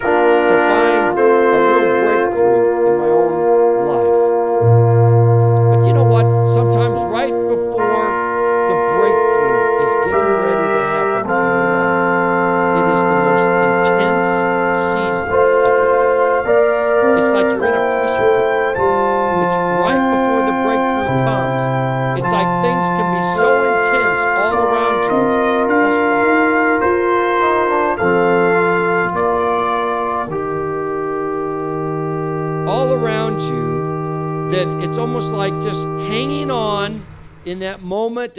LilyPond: <<
  \new Staff \with { instrumentName = "trumpet" } { \time 4/4 \tempo 4 = 52 ais'4 c''4 d''2~ | d''1~ | d''8. e''4 f''2~ f''16~ | f''2.~ f''16 g''8.~ |
g''16 a''4 g''2 a''8.~ | a''16 f''4 d''8 dis''8 f''4 c''8.~ | c''16 f''4 d''4 dis''4.~ dis''16~ | dis''1 | }
  \new Staff \with { instrumentName = "horn" } { \time 4/4 f'1~ | f'2~ f'8. ais'4~ ais'16~ | ais'4.~ ais'16 a'2~ a'16~ | a'4~ a'16 c''4 d''4 c''8.~ |
c''1~ | c''4~ c''16 ais'2~ ais'8.~ | ais'16 a'4 ais'2~ ais'8.~ | ais'1 | }
  \new Staff \with { instrumentName = "trombone" } { \time 4/4 d'4 c'4 ais2~ | ais2~ ais8. f'4~ f'16~ | f'8. g'4 c'2~ c'16~ | c'4~ c'16 f'4 ais'4 e'8.~ |
e'16 f'2 e'4 f'8.~ | f'2.~ f'8. dis'16 | d'16 c'8 f'4. g'4.~ g'16~ | g'1 | }
  \new Staff \with { instrumentName = "tuba" } { \time 4/4 ais4 a4 ais2 | ais,2 ais4.~ ais16 a16~ | a8. g4 f2~ f16~ | f4~ f16 a4 ais8 c'8 ais8 a16~ |
a16 g8 f8 c'4 c4 f8.~ | f16 a4 ais8 c'8 d'8 dis'8 f'8.~ | f'16 f4 ais4 dis4.~ dis16~ | dis1 | }
>>